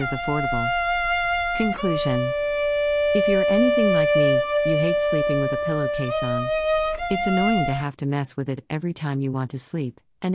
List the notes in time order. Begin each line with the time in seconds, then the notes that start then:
0.00 F5
1.77 D5
6.10 D#5
6.98 F5